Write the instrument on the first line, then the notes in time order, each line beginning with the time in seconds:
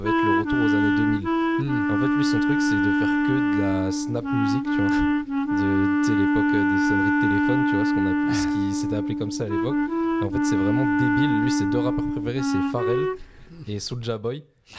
clarinet
0.03 E4
0.44 D4
1.22 E4
1.65 D4
4.21 C#4
4.62 D4
5.25 C#4
5.45 D4
9.46 E4
9.66 D4
9.87 E4
10.28 D4
12.32 C#4
12.74 F#4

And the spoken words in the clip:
va être le retour aux années 2000. Hmm. En fait, lui, son truc, c'est de faire que de la snap music, tu vois. De l'époque euh, des sonneries de téléphone, tu vois, ce qu'on a ce qui s'était appelé comme ça à l'époque. En fait, c'est vraiment débile. Lui, ses deux rappeurs préférés, c'est Pharrell et Soulja Boy.